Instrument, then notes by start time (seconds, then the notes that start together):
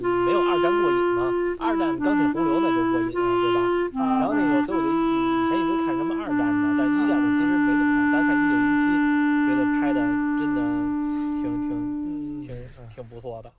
clarinet
0.00 F4
1.59 E4
1.97 D4
2.33 E4
3.12 F4
3.90 C4
4.27 D4
4.68 E4
6.24 D4